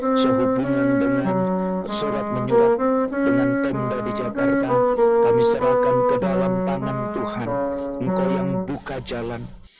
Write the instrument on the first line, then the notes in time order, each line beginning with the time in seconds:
bassoon
0.00 C4
0.61 C#4
1.23 F#3
1.87 G#3
2.49 A#3
2.77 C4
3.10 C#4
3.71 G#3
4.34 C#4
4.67 B3
4.95 A#3
5.58 B3
6.21 F#3
6.79 G#3
7.44 C#3
8.05 F#3